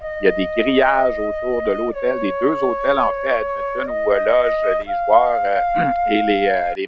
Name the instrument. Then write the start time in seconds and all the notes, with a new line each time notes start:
flute
0.00 D#5
1.93 C#5
3.86 D#5
4.85 F5